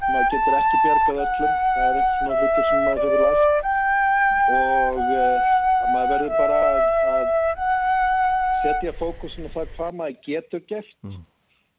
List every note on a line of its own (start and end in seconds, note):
0.00 0.29 G5
0.29 1.12 A5
1.16 2.28 F#5
2.28 2.94 E5
2.95 3.61 D5
3.61 4.93 G5
4.94 6.25 F#5
6.25 7.54 E5
7.54 8.86 F#5